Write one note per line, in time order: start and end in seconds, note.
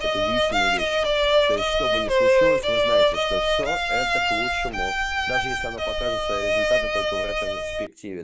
0.00 0.51 D#5
0.51 0.78 F5
0.78 1.04 D#5
1.04 1.56 D5
1.56 2.08 D#5
2.08 2.60 C5
2.63 3.14 D5
3.14 3.65 D#5
3.65 4.70 F5
4.72 5.77 G5
5.77 7.87 D#5